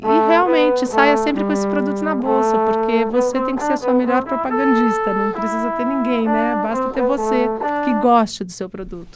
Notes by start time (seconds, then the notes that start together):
0.02 A3
0.45 B3
0.91 A3
1.34 G3
2.24 A3
3.12 B3
3.33 C4
3.60 D4
3.80 B3
4.05 C4
4.26 E4
4.50 A4
5.34 E4
6.25 D4
6.71 C4
6.96 B3
7.15 A3
7.62 D4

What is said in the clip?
E realmente saia sempre com esse produto na bolsa, porque você tem que ser a sua melhor propagandista. Não precisa ter ninguém, né? Basta ter você que goste do seu produto.